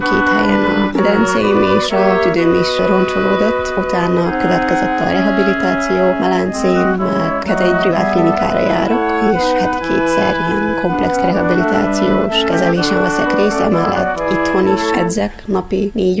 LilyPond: <<
  \new Staff \with { instrumentName = "flute" } { \time 4/4 \tempo 4 = 127 b'2 cis''4 d''4 | e''4 dis''2.~ | dis''4 fis''4.~ fis''16 e''4~ e''16~ | e''4.~ e''16 dis''4 cis''4 dis''16~ |
dis''8. e''2 fis''4~ fis''16~ | fis''8. gis''2~ gis''16 fis''4 | d''8 e''2~ e''8 d''4~ | d''2. cis''4 | }
  \new Staff \with { instrumentName = "oboe" } { \time 4/4 fis'4 b'4 ais'4 b'4 | cis''4 b'2.~ | b'4 gis'2.~ | gis'2~ gis'16 fis'8 e'4 fis'16~ |
fis'8. gis'8 a'8 b'4 cis''4 b'16~ | b'1 | fis'4 b'4 a'8 g'8 fis'4~ | fis'4 e'8 fis'8 gis'4 a'4 | }
  \new Staff \with { instrumentName = "clarinet" } { \time 4/4 d'2 fis'2 | g'4 fis'2.~ | fis'4 dis'4.~ dis'16 cis'4~ cis'16~ | cis'4.~ cis'16 c'4 gis4 a16~ |
a8. b4. e'4. dis'16~ | dis'8. e'2~ e'16 d'8 cis'8 | d'2 cis'4 d'4~ | d'8 cis'8 b4 e'2 | }
  \new Staff \with { instrumentName = "bassoon" } { \time 4/4 b4 g4 fis4 b4 | ais4 b2.~ | b4 c'4.~ c'16 cis'4 cis16~ | cis4.~ cis16 gis4 cis4 fis16~ |
fis8. g4 gis4 a4 b16~ | b8. e2~ e16 b4~ | b8 a8 g4 a4 d4 | b8 a8 gis8 fis8 e4 a4 | }
>>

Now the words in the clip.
két helyen a medencém, és a tüdőm is roncsolódott. Utána következett a rehabilitáció Melencén, meg hát egy privát klinikára járok, és heti kétszer ilyen komplex rehabilitációs kezelésen veszek részt, emellett itthon is edzek, napi négy